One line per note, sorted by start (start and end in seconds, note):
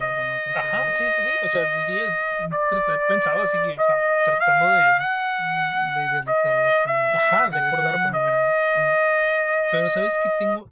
0.00 2.50 D#5
2.51 3.76 D5
3.77 4.39 D#5
4.39 4.99 F5
4.99 6.24 F#5
6.26 6.86 D#5
6.86 7.49 E5
7.51 8.12 F#5
8.12 10.61 D#5